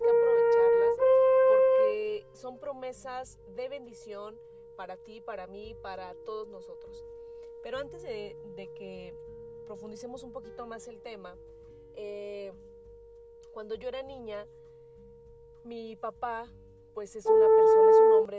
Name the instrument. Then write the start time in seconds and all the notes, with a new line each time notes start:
horn
0.00 A#4
0.98 C5
1.98 A#4
17.25 A4